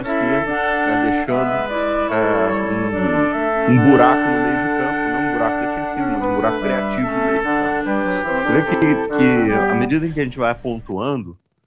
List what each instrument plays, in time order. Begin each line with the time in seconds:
0.00 bassoon C#4, clarinet E4, oboe A4, flute E5
0.45 bassoon D4, clarinet D4, flute F#5
1.26 bassoon G#3, clarinet B3, oboe B4, flute E5
1.68 clarinet E4, flute D5
2.08 bassoon A3, oboe A4, flute C#5
2.49 bassoon G3
2.90 bassoon F#3, clarinet D4, flute D5
3.12 bassoon D3
3.32 bassoon A3, flute E5
3.53 clarinet C#4
3.72 bassoon D3, clarinet D4, flute F#5
5.37 bassoon D4
5.97 bassoon C#4
6.19 bassoon B3, oboe B4
6.41 bassoon A3
6.59 bassoon G3, flute E5
7.02 bassoon A3, clarinet C#4, oboe A4
7.42 bassoon D3, clarinet D4, flute F#5
7.84 bassoon G3, oboe G4, flute B4
8.04 bassoon F#3
8.22 bassoon E3, clarinet C4, flute C5
8.42 bassoon D3, clarinet D4, flute B4
8.64 bassoon C3, clarinet E4, flute A4
9.08 bassoon D3, clarinet D4, oboe F#4
9.30 clarinet C4
9.47 bassoon G3, clarinet B3, oboe G4, flute G4